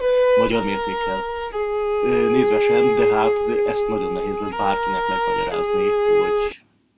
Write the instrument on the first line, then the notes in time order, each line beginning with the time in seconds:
violin
0.00 B4
0.51 A#4
1.51 G#4
4.51 A#4
5.51 G#4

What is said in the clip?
magyar mértékkel nézve sem, de hát ezt nagyon nehéz lesz bárkinek megmagyarázni, hogy